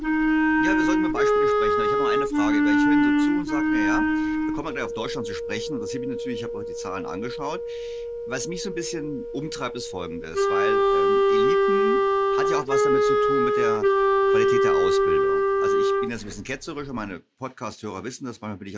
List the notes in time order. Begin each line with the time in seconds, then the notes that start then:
0.00 D#4
1.14 G#4
2.29 D4
3.44 D#4
4.59 A#4
10.33 G4
12.67 G#4
13.80 G4